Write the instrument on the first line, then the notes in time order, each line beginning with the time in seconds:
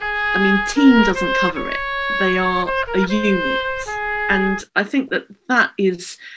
oboe
0.00 G#4
0.75 A#4
1.14 C5
1.55 C#5
2.66 C5
2.87 A#4
3.09 C5
3.85 G#4